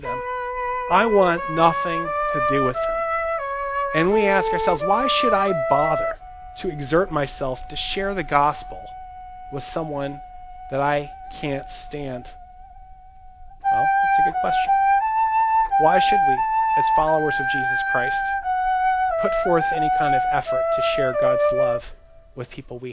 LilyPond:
\new Staff \with { instrumentName = "flute" } { \time 4/4 \tempo 4 = 88 b'2 cis''4 d''4 | e''4 cis''4 a'4 d''4 | e''4 fis''2.~ | fis''1~ |
fis''1 | g''4 fis''8 g''8 a''4 g''4 | a''4 g''2 fis''4 | e''8 fis''16 g''16 fis''4 e''4 d''4 | }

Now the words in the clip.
them. I want nothing to do with them. And we ask ourselves, why should I bother? to exert myself to share the gospel with someone that I can't stand? Well, that's a good question. Why should we, as followers of Jesus Christ, put forth any kind of effort to share God's love with people we